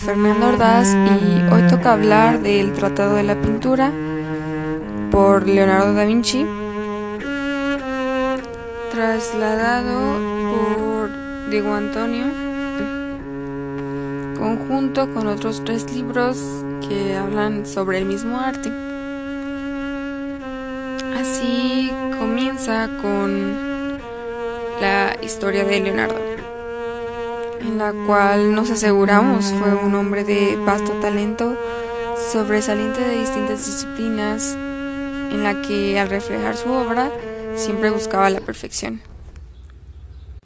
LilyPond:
\new Staff \with { instrumentName = "cello" } { \time 4/4 \tempo 4 = 50 gis8 g8 f8 dis8 cis4 dis4 | gis,4 gis4 cis'8 c'8 ais4 | gis4 cis'2 cis4~ | cis2. cis'4~ |
cis'4 c'2 cis'4 | ais4 a4 ais4 gis4 | g4 gis4 ais4 c'4 | cis'2 ais4 a4 | }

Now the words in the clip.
Fernando Ordaz y hoy toca hablar del Tratado de la Pintura por Leonardo da Vinci, trasladado por Diego Antonio, conjunto con otros tres libros que hablan sobre el mismo arte. Así comienza con la historia de Leonardo en la cual nos aseguramos fue un hombre de vasto talento, sobresaliente de distintas disciplinas, en la que al reflejar su obra siempre buscaba la perfección.